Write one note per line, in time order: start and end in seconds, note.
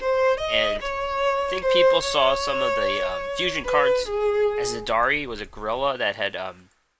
0.00 0.37 C5
0.37 0.78 D#5
0.81 1.62 C#5
1.62 2.01 C5
2.01 3.64 C#5
3.64 4.04 B4
4.04 4.86 G#4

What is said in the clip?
And I think people saw some of the um, fusion cards. As Essedarii was a gorilla that had um,